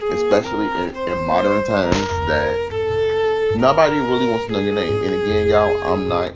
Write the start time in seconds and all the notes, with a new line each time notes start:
0.00 G#4
0.43 A#4
0.94 C5
1.82 A#4
2.70 A4
3.59 A#4
4.48 G#4